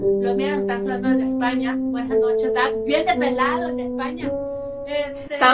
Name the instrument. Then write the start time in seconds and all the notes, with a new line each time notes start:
tuba
0.00 G3
1.04 C4
2.09 A3
3.14 B3
4.22 C#4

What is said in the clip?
los míos están hablando desde España. Buenas noches, está bien desvelado el de España. Este...